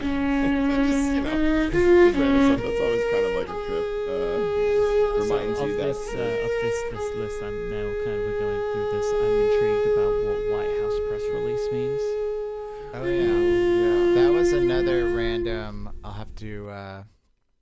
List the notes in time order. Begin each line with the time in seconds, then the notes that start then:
0.00 C#4
1.26 D#4
1.72 F4
2.13 C#4
2.57 A#4
3.47 G#4
6.06 A#4
6.94 G#4
13.02 F4